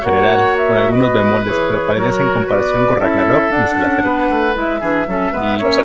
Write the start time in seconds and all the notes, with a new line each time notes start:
0.00 A#3 F#4 C#5 F#5
0.57 E5
0.91 B3 B4 D#5
1.45 E3 G#4 C#5
1.95 F#3 F#4 A#4
2.46 B3 B4 D5
2.97 C#4 E4 A4 E5
3.50 D4 F#5
3.77 C#4
4.02 B3 B4
4.29 A3
4.54 G#3 E4 E5
4.80 E3 D4 G#4
5.07 F#3 C#4 A4
5.31 G#3 B3 B4
5.58 A#3 C#4 C#5